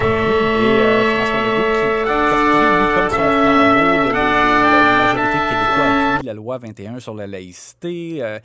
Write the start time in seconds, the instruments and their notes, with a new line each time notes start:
0.00 double bass A3, clarinet A4, oboe C#5, trumpet E5
2.05 double bass D4, oboe D5, trumpet F#5
3.11 double bass C#4, oboe E5, trumpet E5
4.12 double bass D4, oboe D5, trumpet F#5
4.64 trumpet G5
5.15 oboe E5, trumpet A5
5.68 double bass C#4